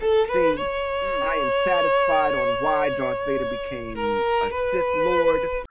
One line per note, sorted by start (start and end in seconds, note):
0.00 0.28 A4
0.28 0.56 B4
0.57 3.94 C#5
3.94 4.51 A#4
4.51 5.64 B4